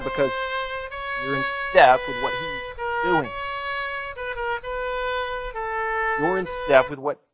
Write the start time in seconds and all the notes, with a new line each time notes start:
0.00 C5
0.90 C#5
1.82 B4
2.77 A#4
3.23 C#5
4.16 B4
4.35 A#4
4.63 B4
5.54 A4
6.44 B4